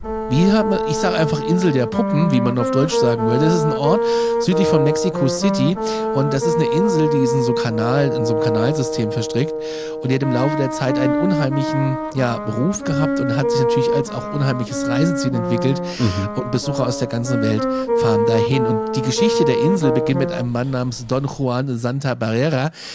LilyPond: \new Staff \with { instrumentName = "bassoon" } { \time 4/4 \tempo 4 = 94 a2. g4 | c'8 ais8 a4 ais4 dis4 | f8 g8 a4 ais2 | dis1 |
dis'4 d'4 dis'4 gis4 | cis'4 ais4 gis4 cis'4 | f4 gis4 cis4 cis'8 c'8 | ais4 a4 ais4 dis8 f8 | }